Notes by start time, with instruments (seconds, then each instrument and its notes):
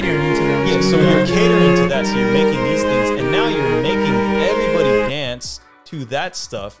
0.00 cello A#3, viola C#4, violin F4 A#4
0.30 cello G#3
0.61 cello F#3, violin F#4
0.94 viola D#4, violin C5
1.26 cello F3, viola F4, violin G#4 C#5
1.89 cello G3, viola D#4, violin A#4
2.53 cello G#3, violin C5
2.87 violin G#4
3.18 cello D#3, violin G4 A#4
3.51 violin G#4
3.83 cello G3, violin A#4
4.47 cello G#3, violin C5
4.77 violin G#4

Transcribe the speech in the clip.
catering to them. Yeah, to so be you're honest. catering to that. So you're making these things, and now you're making everybody dance to that stuff.